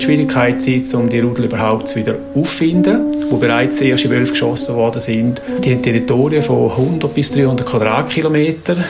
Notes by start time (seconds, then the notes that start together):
0.00 C4
0.91 B3
1.79 C#4
2.72 D4
4.58 C#4
5.46 B3
6.36 A#3
7.30 B3